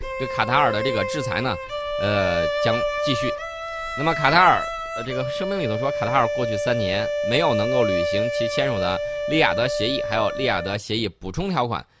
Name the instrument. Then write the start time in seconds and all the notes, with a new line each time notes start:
violin
0.02 C5
1.69 D5
3.38 E5
5.09 D5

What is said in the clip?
对卡塔尔的这个制裁呢，呃，将继续。那么卡塔尔。呃，这个声明里头说，卡塔尔过去三年没有能够履行其签署的利雅得协议，还有利雅得协议补充条款，